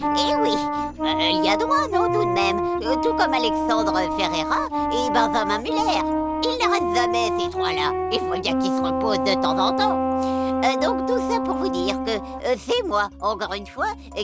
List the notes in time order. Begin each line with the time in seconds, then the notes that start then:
0.00 D4
0.96 D#4
1.88 F4
2.80 D#4
4.67 D4
5.63 D#4
6.56 F4
7.50 F#4
8.42 C4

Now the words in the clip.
Eh oui, euh, il y a droit, non, tout de même. Euh, tout comme Alexandre Ferreira et Benjamin Muller. Jamais, ces trois-là. Il faut bien qu'ils se reposent de temps en temps. Euh, donc tout ça pour vous dire que euh, c'est moi, encore une fois, euh,